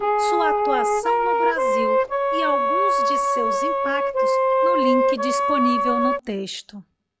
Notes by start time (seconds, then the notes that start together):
0.00 G#4
1.02 A#4
1.55 C5
2.08 C#5
4.13 C5
5.15 C#5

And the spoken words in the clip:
sua atuação no Brasil e alguns de seus impactos no link disponível no texto.